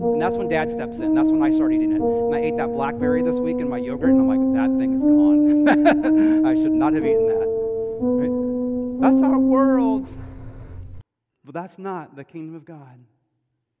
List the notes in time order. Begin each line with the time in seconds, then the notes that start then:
0.00 A#3
0.98 D#4
2.00 A#3
3.00 B3
4.03 C4
5.00 D4
6.00 D#4
7.01 A3
8.00 B3
8.99 C4